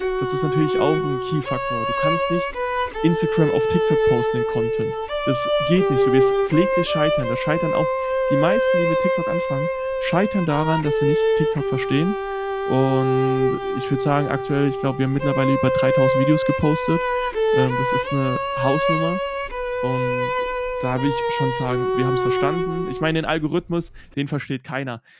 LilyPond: \new Staff \with { instrumentName = "violin" } { \time 4/4 \tempo 4 = 83 fis'2 cis''4. b'8 | a'2. d''4 | g'4 c''8 d''8 c''2~ | c''2~ c''8 ais'8 a'4 |
g'1~ | g'4 c''2 b'4 | a'8 b'8 cis''2 b'4~ | b'4 ais'4 fis'2 | }